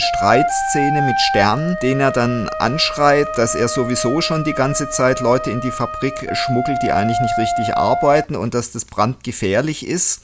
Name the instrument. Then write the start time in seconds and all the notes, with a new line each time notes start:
flute
0.00 F5
0.48 G5
1.50 D#5
6.25 F5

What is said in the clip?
Streitszene mit Stern, den er dann anschreit, dass er sowieso schon die ganze Zeit Leute in die Fabrik schmuggelt, die eigentlich nicht richtig arbeiten und dass das brandgefährlich ist.